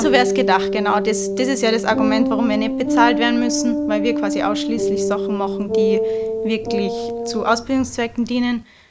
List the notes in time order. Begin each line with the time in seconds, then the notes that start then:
0.00 G3
1.93 C4
2.84 D4
4.76 G3
5.68 A3
6.65 A#3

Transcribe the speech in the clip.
so wäre es gedacht, genau. Das, das ist ja das Argument, warum wir nicht bezahlt werden müssen, weil wir quasi ausschließlich Sachen machen, die wirklich zu Ausbildungszwecken dienen.